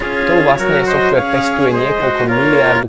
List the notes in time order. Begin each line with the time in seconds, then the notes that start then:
0.00 C#4 F4 G#4 C#5
0.56 F#3 F#4 A#4
0.86 C5 D#5
1.12 C#4 G#4 C#5 F5
1.71 G#3 C5 D#5
2.01 F#4
2.27 A#3 F4 A#4 C#5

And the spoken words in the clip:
ktorú vlastne software testuje niekoľko miliardu